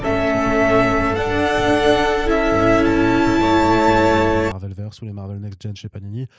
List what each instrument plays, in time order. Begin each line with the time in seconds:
0.00 cello A3, viola C#4, violin A4 E5
1.15 cello D4, viola D4, violin F#5
2.25 cello C#4, viola E4, violin E5
2.84 violin A5
3.40 cello A3, violin C#5